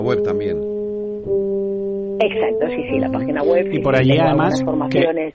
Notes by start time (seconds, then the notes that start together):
0.00 G#3
1.25 G3
2.33 A3
2.60 B3
2.88 C4
3.40 G3
3.97 C3
4.50 C4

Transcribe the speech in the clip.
web también. Exacto, sí, sí, la página web. Y sí, por allí además formaciones.